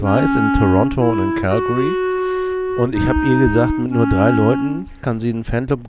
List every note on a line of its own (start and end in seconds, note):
0.00 0.97 C#4
0.97 1.45 E4
1.46 2.90 F#4
2.90 3.87 D#4
3.87 4.83 C#4